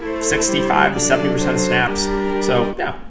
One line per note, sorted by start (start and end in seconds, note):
0.00 0.47 A3
0.00 0.91 E4
0.00 0.46 A4
0.00 0.92 C5
0.46 0.93 G3
0.46 0.91 G4
0.92 1.84 F#3
0.92 1.85 D4
0.92 1.83 A4
0.92 1.38 D5
1.39 1.82 C5
1.82 2.73 G3
1.82 2.73 D4
1.82 2.73 G4
1.82 2.73 A#4